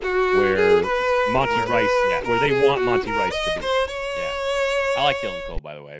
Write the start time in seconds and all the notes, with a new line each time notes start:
0.02 F#4
0.56 G#4
0.82 B4
1.40 A#4
1.66 B4
2.24 A#4
2.48 G#4
2.76 F#4
3.06 A#4
3.30 D#5
3.61 C5
3.87 C#5